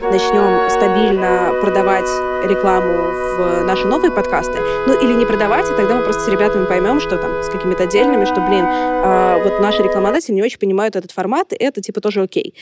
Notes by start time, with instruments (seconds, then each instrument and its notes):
0.00 bassoon A#3, clarinet F#4, oboe C#5, flute F#5
1.15 bassoon B3, oboe B4, flute D#5
3.42 bassoon B2
3.97 flute E5
4.52 bassoon E3, clarinet G#4
7.92 bassoon B3, clarinet D#4, flute F#5
9.07 clarinet G#4, flute D#5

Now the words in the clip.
начнем стабильно продавать рекламу в наши новые подкасты, ну или не продавать, и тогда мы просто с ребятами поймем, что там с какими-то отдельными, что, блин, э, вот наши рекламодатели не очень понимают этот формат, и это типа тоже окей.